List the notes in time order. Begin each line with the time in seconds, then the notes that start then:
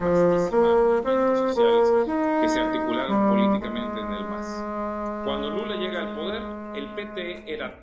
0.00 F3
0.51 A#3
1.04 C4
1.55 A#3
2.06 D#4
3.08 G3
3.59 G#3